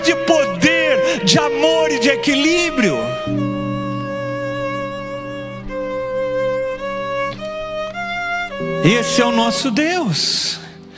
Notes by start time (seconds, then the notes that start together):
0.00 C#5
0.60 C5
1.17 A#4
2.27 D#5
3.37 C#5
5.68 C5
6.78 C#5
7.37 D#5
7.93 F5
8.50 C#5